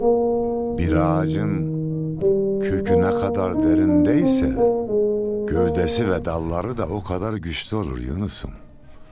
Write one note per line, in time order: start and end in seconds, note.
0.00 0.82 A#3
0.82 2.17 D#3
2.20 2.86 G3
2.86 3.53 A#3
3.53 3.87 D#4
3.87 4.20 D4
4.21 4.54 C4
4.56 4.87 A#3
4.87 5.54 G#3
5.54 6.22 A#3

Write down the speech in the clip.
Bir ağacın kökü ne kadar derindeyse gövdesi ve dalları da o kadar güçlü olur Yunus'um.